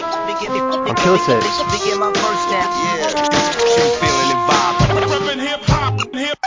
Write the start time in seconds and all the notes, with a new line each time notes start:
0.00 E4
0.46 C4
0.92 F4
1.79 G4
2.22 F4
3.00 D#4
3.11 D4
3.57 A#3
3.99 F4
4.87 G4